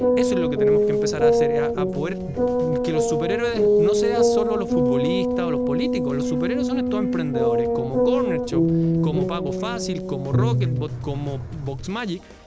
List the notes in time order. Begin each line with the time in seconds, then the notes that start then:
0.00 B3
0.55 G#3
1.18 A#3
1.75 F#3
2.36 B3
2.93 A#3
3.55 G#3
4.13 A#3
4.69 B3
7.33 A#3
7.93 B3
8.51 E3
9.13 F#3
10.31 B2